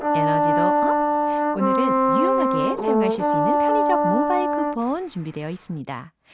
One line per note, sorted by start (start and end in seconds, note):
0.00 1.58 D4
1.58 2.78 C4
2.79 3.18 A3
3.18 4.78 D4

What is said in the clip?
에너지도 up. 오늘은 유용하게 사용하실 수 있는 편의점 모바일 쿠폰 준비되어 있습니다.